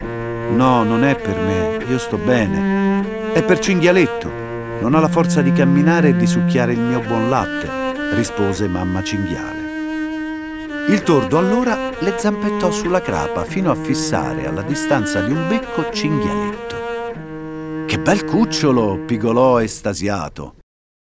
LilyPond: \new Staff \with { instrumentName = "cello" } { \time 4/4 \tempo 4 = 98 ais,4 ais4 a4 ais8 gis8 | g4 a4 ais4 ais,4 | f2. ais8 c'8 | d'8 c'8 d'8 ais8 dis'2~ |
dis'4. d'8 c'8 b8 c'8 ais8 | gis4 ais4 dis2 | dis'8 d'8 c'8 ais8 gis4 ais4 | dis1 | }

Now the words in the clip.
No, non è per me, io sto bene. È per cinghialetto. Non ha la forza di camminare e di succhiare il mio buon latte, rispose mamma cinghiale. Il tordo allora le zampettò sulla crapa fino a fissare alla distanza di un becco cinghialetto. Che bel cucciolo! pigolò estasiato.